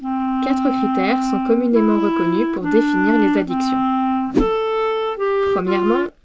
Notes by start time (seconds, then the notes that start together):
0.00 C4
1.71 E4
2.60 D4
3.45 C4
4.37 A4
5.17 G4
5.64 F4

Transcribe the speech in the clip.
Quatre critères sont communément reconnus pour définir les addictions. Premièrement,